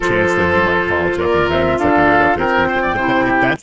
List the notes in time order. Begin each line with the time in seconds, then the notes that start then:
0.00 F3 F4 A4 C5
1.17 A#3 A#4 D5
1.49 C4 E5
1.78 D4 A4 F5
2.36 C4 A#4 G5
2.68 C5
2.82 D5
2.95 C3 E4 C5
3.25 G4